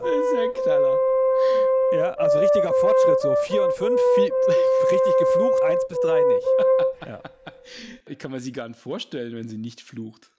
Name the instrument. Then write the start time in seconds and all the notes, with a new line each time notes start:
horn
0.00 B4
0.55 C5
2.16 D5
2.68 C5
3.20 D5
3.49 C5
3.78 B4
4.29 C5
5.92 B4
6.43 C5